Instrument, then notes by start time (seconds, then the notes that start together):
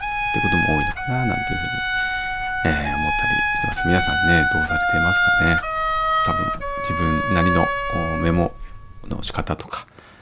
oboe
0.00 G#5
0.95 F#5
2.84 G#5
3.76 F#5
4.68 F5
5.62 D#5
6.60 C#5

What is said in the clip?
ってことも多いのかななんていうふうに、えー思ったりしてます。皆さんねどうされてますかね？多分自分なりのメモの仕方とか